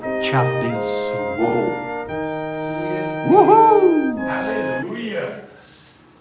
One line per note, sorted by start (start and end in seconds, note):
0.00 0.36 C4
0.00 1.38 D#4
0.00 0.72 G4
0.00 0.68 D#5
0.36 0.70 A#3
0.68 1.38 G#3
0.68 1.38 C5
0.68 2.06 F5
1.38 2.07 A#3
1.38 2.07 D4
1.38 4.14 A#4
2.07 3.45 D#3
2.07 4.83 D#4
2.07 4.14 G5
3.45 4.14 D#4
4.14 4.83 C4
4.14 4.83 C5
4.14 4.83 G#5